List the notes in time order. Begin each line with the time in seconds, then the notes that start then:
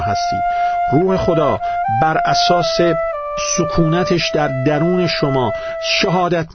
0.00 F5
1.06 E5
1.59 F5
1.83 G5
2.13 F5
2.62 E5
3.12 D5
4.18 E5